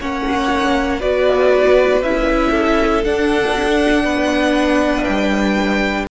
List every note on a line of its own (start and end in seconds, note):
0.00 1.02 A#3
0.00 1.00 C#4
0.00 0.99 C#5
0.00 1.01 F#5
0.99 2.02 B3
0.99 2.02 F#4
0.99 2.50 B4
0.99 2.02 D5
2.02 3.03 C#4
2.02 3.04 E4
2.02 3.04 E5
2.50 4.03 A4
3.04 4.03 D4
3.04 6.07 D4
3.04 5.04 F#5
4.03 5.05 B3
4.03 6.07 B4
5.04 6.07 G3
5.04 6.06 G5